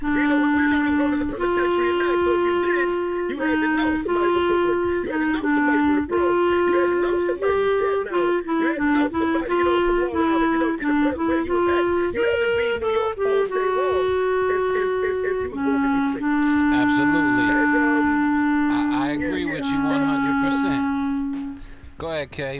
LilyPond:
\new Staff \with { instrumentName = "clarinet" } { \time 4/4 \tempo 4 = 89 d'2 f'2~ | f'4 dis'4 f'4. dis'8 | d'4 f'2 g'4 | f'8 e'8 d'8 e'8 f'4 e'4 |
d'8 e'8 f'4 ais'4 a'8 g'8 | fis'2. cis'4 | d'1~ | d'4 cis'2. | }